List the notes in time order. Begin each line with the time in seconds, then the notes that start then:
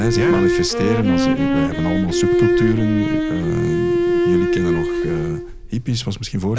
0.00 F4
0.71 A#3
1.03 C4
1.35 C#4
1.71 D#4
2.09 F4
2.75 D#4
3.42 F4